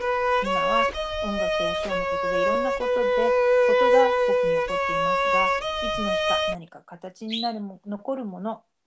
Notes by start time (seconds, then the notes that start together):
0.00 B4
0.44 C#5
0.93 D#5
1.88 C#5
2.80 B4
4.67 C#5
5.61 D#5